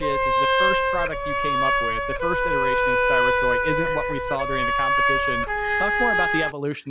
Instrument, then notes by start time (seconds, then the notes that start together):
oboe
0.00 C5
1.11 C#5
2.19 B4
4.38 C#5
5.46 G#4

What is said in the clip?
is is the first product you came up with, the first iteration of Styrosoy, isn't what we saw during the competition. Talk more about the evolution